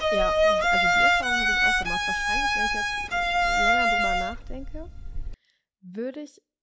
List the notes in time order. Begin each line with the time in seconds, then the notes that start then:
0.00 D#5
0.61 F5
1.22 F#5
1.84 G#5
3.10 F5